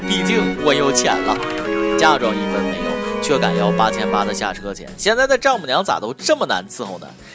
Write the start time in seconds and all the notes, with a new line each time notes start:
0.00 F#3 C#4 A#4 F#5
0.55 B3 F#4 D#5
1.09 A#3 C#4 E5
1.38 D#4 D#5
1.62 G#3 E4 G#4 C#5
2.18 G3 D#4 A#4 D#5
2.47 C#4
2.74 G#3 B3 B4
3.02 A#3
3.29 F3 G#3 C#5
3.87 G3 A#3 A#4